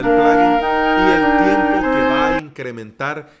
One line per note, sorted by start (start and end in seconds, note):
0.00 0.58 A#3
0.00 0.59 D4
0.00 1.82 A#4
0.00 0.61 F5
0.58 1.18 D#4
0.58 2.39 D#4
0.58 1.80 G5
1.20 1.80 D4
1.80 2.39 C4
1.80 2.39 C5
1.80 2.39 G#5